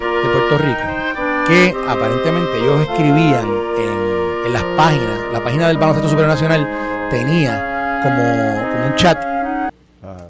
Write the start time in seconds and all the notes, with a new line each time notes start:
0.00 A#3 F4 A#4 D5
0.56 D#4 G5
0.87 C5
1.14 B3 D4 D5
1.68 C4 G4 C5 D#5
2.58 A#3
2.86 A3 F4 F5
3.41 A#3 A#4 D5
4.57 F3
5.13 G#3
5.70 G3 D#4 D#5
6.28 G#3 G#4 C5
6.86 G#2
7.41 C#3 C#4 F5
8.01 C#4
8.55 C4 D#4 D#5
9.11 C#4 F5
9.42 D#4 F#5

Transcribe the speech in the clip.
de Puerto Rico, que aparentemente ellos escribían en, en las páginas, la página del baloncesto superior nacional tenía como, como un chat Ajá.